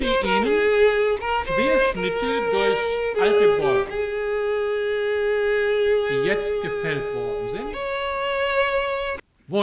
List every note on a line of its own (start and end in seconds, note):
0.02 0.24 C5
0.24 0.45 A#4
0.45 1.17 G#4
1.20 1.44 A#4
1.46 1.94 C5
1.94 3.14 A#4
3.14 3.62 G#4
3.62 3.86 G4
3.90 7.73 G#4
7.73 9.18 C#5